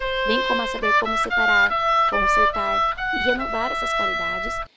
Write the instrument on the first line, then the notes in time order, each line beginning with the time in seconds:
oboe
0.00 C5
0.82 D5
1.04 E5
1.30 F5
1.69 E5
2.11 D5
2.52 E5
2.97 F#5
3.39 E5